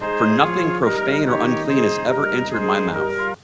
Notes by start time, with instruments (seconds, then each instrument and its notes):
0.00 tuba G#3, trombone D#4, trumpet G#4 C5
0.40 tuba F3, trombone F4, trumpet C#5
0.82 tuba G3, trombone D#4, trumpet A#4
1.26 tuba D#3, trumpet G4 C#5
1.67 tuba G#3, trumpet G#4 C5
2.06 tuba G3, trumpet A#4
2.50 tuba G#3, trumpet G#4 C5
2.93 tuba G3, trumpet A#4
3.18 trombone F4